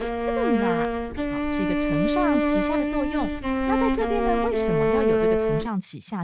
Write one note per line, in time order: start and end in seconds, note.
0.00 1.12 A#3
1.16 3.42 D4
3.42 3.98 C4
3.99 4.52 A#3
4.52 5.65 A3